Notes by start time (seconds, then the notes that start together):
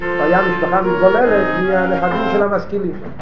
0.00 F3 F4 A4 C5
0.82 A#3 A#4 C#5
1.21 C4 D#4 G#4 D#5
1.61 C#4 F5
1.84 A#4
2.01 C5
2.07 A3 C4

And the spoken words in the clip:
הוא היה משפחה מתבוללת מהנכדים של המשכילים.